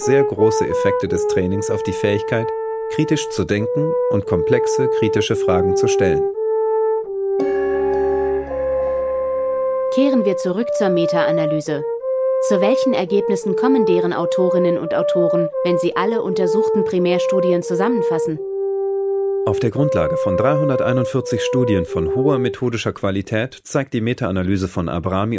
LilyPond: \new Staff \with { instrumentName = "horn" } { \time 4/4 \tempo 4 = 85 gis'8 a'8 b'8 gis'8 a'2~ | a'4 b'4 a'4. g'8~ | g'4 a'4 g'2 | c''2. d''4~ |
d''8 ais'8 c''4. ais'8 a'4 | c''4 d''4 c''8 ais'8 a'4 | c''4 ais'4 g'2 | c''2 b'4 g'4 | }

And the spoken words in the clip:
sehr große Effekte des Trainings auf die Fähigkeit, kritisch zu denken und komplexe kritische Fragen zu stellen. Kehren wir zurück zur Meta-Analyse. Zu welchen Ergebnissen kommen deren Autorinnen und Autoren, wenn sie alle untersuchten Primärstudien zusammenfassen? Auf der Grundlage von 341 Studien von hoher methodischer Qualität zeigt die Meta-Analyse von Abrami